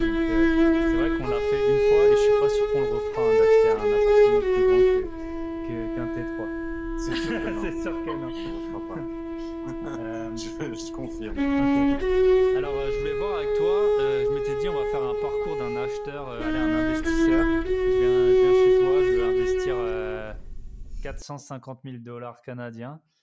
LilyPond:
\new Staff \with { instrumentName = "viola" } { \time 4/4 \tempo 4 = 95 e'2 gis'2~ | gis'4 a'4 gis'4 fis'4 | e'1~ | e'1~ |
e'2 cis'4 fis'4 | gis'1~ | gis'2 dis'4 e'4 | fis'1 | }